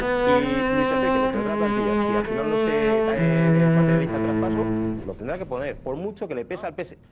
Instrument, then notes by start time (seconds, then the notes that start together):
cello
0.00 B3
0.43 C4
1.33 G#3
2.25 A3
3.17 E3
4.06 A2